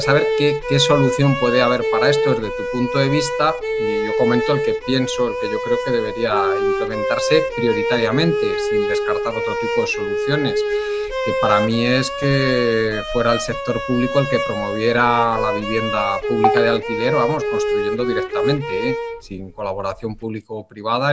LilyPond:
\new Staff \with { instrumentName = "violin" } { \time 4/4 \tempo 4 = 100 a'4 b'4 cis''4 a'4 | b'2 a'2 | b'2~ b'8 g'4 c''8~ | c''8 ais'4 gis'2 ais'8~ |
ais'8 gis'2 c''4 cis''8~ | cis''4. dis''4 cis''4.~ | cis''4 ais'8 b'8 cis''4 gis'4 | ais'4 gis'4 fis'8 gis'8 ais'4 | }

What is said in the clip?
saber qué, solución puede haber para esto desde tu punto de vista, y yo comento el que pienso, el que yo creo que debería implementarse prioritariamente, sin descartar otro tipo de soluciones que para mí es que fuera el sector público el que promoviera la vivienda pública de alquiler, vamos, construyendo directamente, ¿eh? sin colaboración público-privada